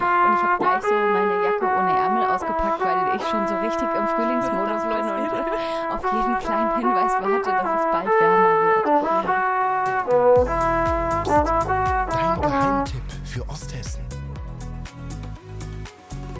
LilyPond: \new Staff \with { instrumentName = "trombone" } { \time 4/4 \tempo 4 = 149 f'4. fis'8 gis'2 | fis'2 e'4 fis'4 | e'1~ | e'2. fis'4 |
e'4 fis'4 g'8 fis'8 e'4 | a'2 d'8 e'8 fis'4~ | fis'4 b4 e'2 | d'8 e'8 fis'4 e'8. d'16 cis'4 | }